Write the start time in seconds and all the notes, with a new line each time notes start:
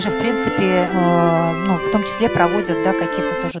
0.00 A3 C4 A4 F5
0.47 B3 D4
0.88 C4 E4 G4 E5
1.15 F4
1.34 G4 C5
1.77 G3 D5
2.22 F4 B4
2.62 A3 E4 A4 C5
3.10 D4
3.34 C4